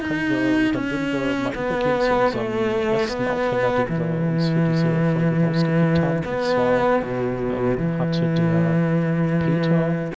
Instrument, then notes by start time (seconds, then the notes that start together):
cello
0.00 D#4
0.74 C#4
1.54 B3
2.32 A3
3.08 B3
3.89 E3
6.24 B3
7.02 B2
7.77 E3